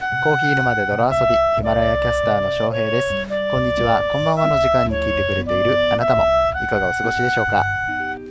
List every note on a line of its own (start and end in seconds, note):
0.00 1.08 F#5
1.08 1.62 E5
1.62 2.71 D5
2.71 3.26 C#5
3.29 4.35 D5
4.35 4.90 E5
4.90 5.45 C#5
5.45 5.99 D5
5.99 6.53 E5
6.53 8.17 F#5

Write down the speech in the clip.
コーヒー沼で泥遊びヒマラヤキャスターの翔平です。こんにちは。こんばんはの時間に聞いてくれているあなたもいかがお過ごしでしょうか？